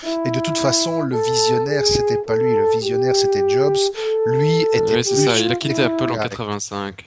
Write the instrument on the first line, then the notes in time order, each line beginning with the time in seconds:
horn
0.02 E4
1.11 A4
1.67 G#4
2.26 A4
2.81 G4
3.94 A4
5.05 G4
5.33 F4
5.60 E4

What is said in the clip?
Et de toute façon, le visionnaire, c'était pas lui. Le visionnaire, c'était Jobs. Lui était. Oui, c'est ça. Il a quitté Apple en 85.